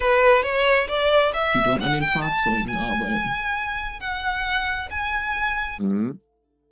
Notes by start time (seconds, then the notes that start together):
0.00 B4
0.43 C#5
0.88 D5
1.33 E5
1.80 F#5
2.00 G5
2.21 A5
2.67 G#5
3.99 F#5
4.90 G#5